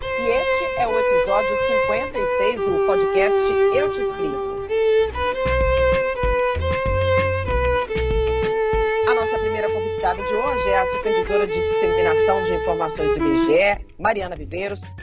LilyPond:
\new Staff \with { instrumentName = "violin" } { \time 4/4 \tempo 4 = 141 c''2 b'4 c''4~ | c''4 b'4 g'2~ | g'2. a'4 | b'8 c''2 b'4 c''8~ |
c''4. b'4 a'4.~ | a'1 | b'2 a'8 gis'8 a'4~ | a'2~ a'8 gis'8 e'4 | }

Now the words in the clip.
E este é o episódio 56 do podcast Eu Te Explico. A nossa primeira convidada de hoje é a supervisora de disseminação de informações do IBGE, Mariana Viveiros,